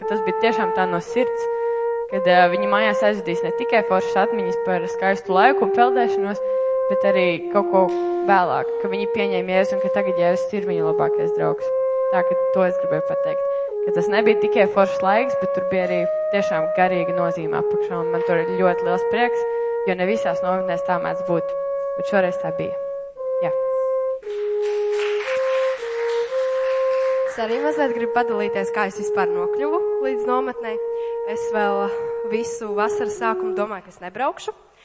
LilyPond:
\new Staff \with { instrumentName = "horn" } { \time 4/4 \tempo 4 = 57 a'4 ais'4 c''4 ais'4~ | ais'4 g'4 c''4 f'4 | ais'4 c''4 gis'4 c''4 | cis''4 gis'4 cis''4 dis''4 |
cis''8 gis'8 ais'2 cis''4~ | cis''2 c''4 gis'4 | c''8 ais'8 c''4 ais'4. gis'8~ | gis'4 ais'2 gis'8 fis'8 | }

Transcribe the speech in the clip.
ka tas bija tiešām tā no sirds kad uh, viņi mājās aizvedīs ne tikai foršas atmiņas par skaistu laiku un peldēšanos, bet arī kaut ko vēlāk, ka viņi pieņēma jēzu un ka tagad jēzus ir viņa labākais draugs. Tā, ka to es gribēju pateikt. Ka tas nebija tikai foršs laiks, bet tur bija arī tiešām garīga nozīme apakšā, un man tur ir ļoti liels prieks, jo ne visās nometnēs tā mēdz būt, bet šoreiz tā bija. Jā. Es arī mazliet gribu padalīties, kā es vispār nokļuvu līdz nometnei. Es vēl visu vasaras sākumu domāju, ka es nebraukšu,